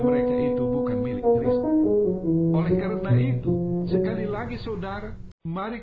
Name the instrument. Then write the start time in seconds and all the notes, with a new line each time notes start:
tuba
0.00 B3
1.23 A#3
1.44 B3
1.63 D#4
1.83 G#3
2.04 F#3
2.23 E3
2.68 F#3
3.08 B2
3.45 F3
3.90 F#3